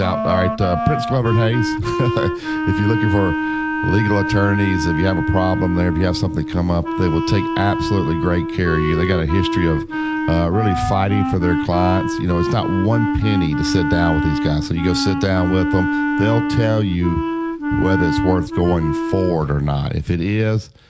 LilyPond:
\new Staff \with { instrumentName = "clarinet" } { \time 4/4 \tempo 4 = 99 a4 ais4 f'8 dis'8 f'4 | dis'1~ | dis'2.~ dis'16 e'8.~ | e'2~ e'16 fis'4 e'8.~ |
e'16 dis'4 b4 c'8 d'8 e'8.~ | e'16 f'8 e'8 d'8 cis'8 d'4.~ d'16~ | d'16 cis'4 d'2~ d'8. | e'4 d'4. e'16 f'16 e'4 | }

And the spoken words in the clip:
out. All right, uh, Prince Glover and Hayes. if you're looking for legal attorneys, if you have a problem there, if you have something come up, they will take absolutely great care of you. They got a history of uh, really fighting for their clients. You know, it's not one penny to sit down with these guys. So you go sit down with them, they'll tell you whether it's worth going forward or not. If it is,